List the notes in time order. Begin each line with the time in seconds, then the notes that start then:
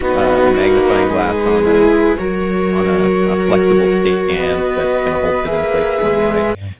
0.00 B3 D#4 F#4 B4
0.56 A#3
1.07 G#3 G#4
1.65 E4
2.17 F#3 F#4 A#4 C#5
4.35 B3 B4 D#5
5.43 A#3 G#4 E5
6.01 G#3